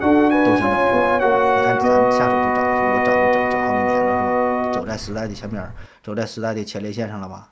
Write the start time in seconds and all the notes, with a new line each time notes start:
0.00 D4 F#4 A4 F#5
0.30 B4 G#5
0.60 C#4 F4 C#5
0.92 B3
1.19 A#3 F#4 F#5
1.81 B3 B4 D#5